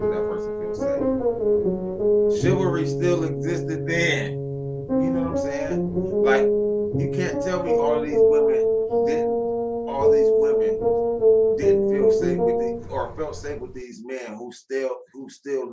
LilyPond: \new Staff \with { instrumentName = "tuba" } { \time 4/4 \tempo 4 = 150 gis2 cis'8 c'8 ais8 gis8 | fis4 gis4 cis2~ | cis1~ | cis16 c'4 cis'4 f8 fis8 gis8.~ |
gis4~ gis16 cis4 cis'4 ais8.~ | ais16 a2 ais4.~ ais16~ | ais4 a2 ais4 | a4 g4 a8 f8 ais4 | }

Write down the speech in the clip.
Did that person feel safe? Chivalry still existed then. You know what I'm saying? Like you can't tell me all these women didn't all these women didn't feel safe with the or felt safe with these men who still who still